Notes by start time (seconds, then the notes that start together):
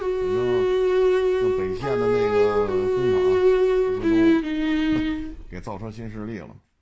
0.00 F#4
1.82 G#4
2.68 F#4
4.02 E4
4.42 D#4